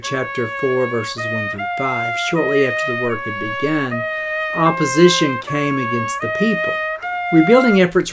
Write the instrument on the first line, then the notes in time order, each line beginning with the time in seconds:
trumpet
0.02 C#5
1.16 D#5
1.57 F5
2.35 D#5
3.09 C#5
3.90 D#5
4.64 C5
5.46 C#5
6.19 D#5
7.01 F5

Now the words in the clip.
chapter 4, verses 1 through 5. Shortly after the work had begun, opposition came against the people rebuilding efforts